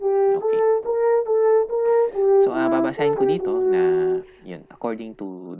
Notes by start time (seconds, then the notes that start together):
0.00 G4
0.40 A4
0.85 A#4
1.26 A4
1.69 A#4
2.14 G4
2.50 E4
2.97 A4
3.17 G4
3.39 F#4